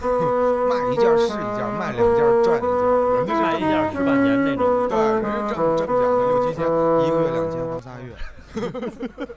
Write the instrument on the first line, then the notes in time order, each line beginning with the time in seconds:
bassoon
0.01 B3
0.95 A#3
1.28 G#3
1.97 A#3
2.59 B3
3.27 E4
3.59 D#4
3.93 C#4
4.56 B3
4.89 A3
5.21 G#3
5.55 E3
5.86 B3
6.56 E3